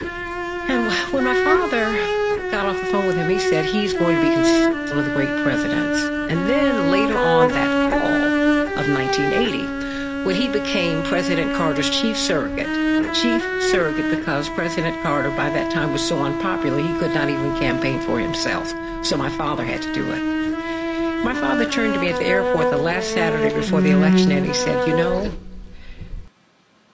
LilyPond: \new Staff \with { instrumentName = "cello" } { \time 4/4 \tempo 4 = 76 f'4. fis'8 gis'4 fis'4~ | fis'4 e'4 d'2 | cis'4 b8 cis'8 d'4 g'4 | cis'1 |
dis'8 e'8 fis'8 dis'8 e'2~ | e'1~ | e'4 dis'4 e'4 d'8 cis'8 | b4 a4 fis4 b4 | }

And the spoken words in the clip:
And when my father got off the phone with him, he said he's going to be one of the great presidents. And then later on that fall, of 1980 when he became President Carter's chief surrogate. Chief surrogate because President Carter by that time was so unpopular he could not even campaign for himself. So my father had to do it. My father turned to me at the airport the last Saturday before the election and he said, You know,